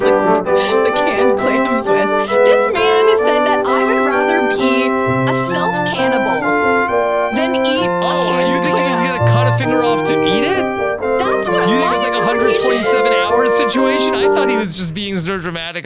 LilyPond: <<
  \new Staff \with { instrumentName = "trumpet" } { \time 4/4 \tempo 4 = 131 g'4 d''2 e''4 | d''4 e''4 c''4 d''4 | e''4 g''4 e''2 | a''4 g''4 f''4 g''4~ |
g''4 a''2.~ | a''4 g''2. | f''8 dis''8 d''8 dis''8 d''4. dis''8 | f''4 d''4 c''4 ais'4 | }
  \new Staff \with { instrumentName = "horn" } { \time 4/4 d'4 g'2.~ | g'8 a'8 b'4 a'4. g'8~ | g'1 | f'4 c''8. ais'16 a'4 d''4 |
c''1 | d''4 ais'2 dis''8 d''8 | c''8 ais'8 a'4 ais'2 | c''4 ais'4 g'2 | }
  \new Staff \with { instrumentName = "trombone" } { \time 4/4 b8 a8 b8 c'8 d'8 b8 c'4 | d'4 b4 e'4 d'4 | c'4 d'4 c'2~ | c'8 d'8 e'4 f'2 |
e'4 f'2.~ | f'4 dis'8 f'8 g'2 | c'4 f'2 g'4 | f'2 dis'4 d'4 | }
  \new Staff \with { instrumentName = "tuba" } { \time 4/4 g8 fis8 g8 a8 b8 g8 c'4 | g4 gis4 a4 b4 | c'4 b4 c'4 c4 | f4 c'4 d'8 c'8 ais4 |
c'4 f2. | ais,4 dis4 dis'8 d'8 c'8 ais8 | a8 g8 f4 ais4 a8 g8 | a4 ais4 c'4 g4 | }
>>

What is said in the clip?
the the canned clams with this man said that i would rather be a self cannibal than eat a Oh, canned you think he was clam. gonna cut a finger off to eat it? That's what You think it's like a 127 hours situation? I thought he was just being so dramatic